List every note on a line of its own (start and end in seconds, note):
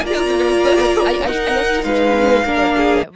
0.00 1.20 A#3
0.00 1.24 F4
0.00 1.25 D5
0.00 1.26 A#5
1.25 1.84 D#4
1.25 2.46 D#4
1.25 1.85 A#4
1.25 1.84 F#5
1.84 2.44 G#3
1.84 2.44 B4
1.84 3.04 F5
2.44 3.04 A#3
2.44 3.04 D4
2.44 2.74 A#4
2.76 3.04 G#4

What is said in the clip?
как я злюсь, да? Вот, а, а- что а я сейчас очень люблю эти топики.